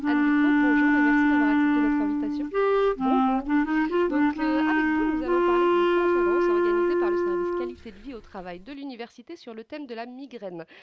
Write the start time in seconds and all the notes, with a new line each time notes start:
0.00 D4
2.51 G4
2.95 C4
3.46 D4
3.64 D#4
3.89 F4
4.09 D4
4.35 D#4
5.24 F4